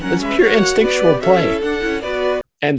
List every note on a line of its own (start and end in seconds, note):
0.00 0.19 F#3
0.00 0.41 C#4
0.00 0.20 A#4
0.00 0.20 F#5
0.19 0.37 G#3
0.19 0.38 B4
0.19 0.41 E5
0.37 0.77 A#3
0.37 0.78 C#5
0.37 0.83 F#5
0.43 1.03 F#4
0.79 1.21 B3
0.79 1.19 B4
0.79 1.20 D5
1.03 1.20 G4
1.20 1.61 C#4
1.20 1.40 F#4
1.20 2.01 A4
1.20 1.61 E5
1.42 1.62 E4
1.61 1.82 D4
1.61 1.80 D4
1.61 2.01 F#5
1.80 2.03 C#4
1.80 2.00 E4
2.01 2.41 B3
2.01 2.41 F#4
2.01 2.41 B4
2.01 2.41 D5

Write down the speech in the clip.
That's pure instinctual play. And